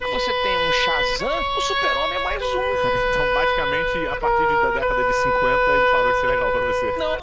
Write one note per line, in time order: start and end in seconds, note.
0.01 1.19 B4
1.19 2.39 C#5
2.40 4.20 B4
4.21 4.81 A#4
4.81 7.20 B4